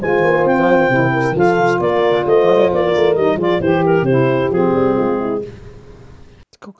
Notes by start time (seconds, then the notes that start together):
0.00 G#3 F4 C5 G#5
0.23 A#3
0.45 C4 G5
0.89 C3 E4
1.12 A#4
1.33 F3 F4 A4 F5
1.79 A#3 A#4 D5
2.26 A3 C5 D#5
2.69 A#3 A#4 D5
2.96 A3
3.15 G3 D#4 D#5
3.36 F3 F4 G#4 D5
3.60 E3 G4 C5
3.85 A#4
4.02 C3 C5
4.08 E4
4.50 F3 C4 G#4
4.73 G3
4.95 G#3 F4
5.19 E4